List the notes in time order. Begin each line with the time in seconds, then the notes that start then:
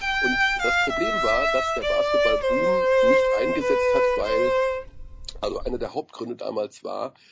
0.00 G5
0.59 F5
0.89 E5
1.82 D5
2.40 C5
3.60 B4
4.23 C5